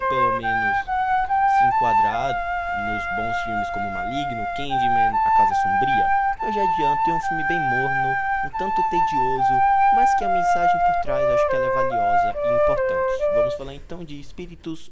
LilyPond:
\new Staff \with { instrumentName = "flute" } { \time 4/4 \tempo 4 = 141 c''4 g''4 fis''4 g''4 | a''4 f''2.~ | f''2. g''4 | a''4 g''2 a''4~ |
a''4 g''2. | a''2 g''2 | f''2 d''4 c''4 | f''4 d''4 c''4 d''4 | }